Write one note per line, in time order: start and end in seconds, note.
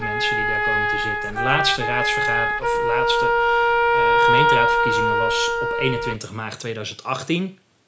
0.00 1.32 G#4
1.34 1.78 G4
1.78 2.62 G#4
2.62 6.15 A#4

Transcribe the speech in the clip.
mensen die daar komen te zitten. En de laatste raadsvergader of laatste eh gemeenteraadverkiezingen was op 21 maart 2018.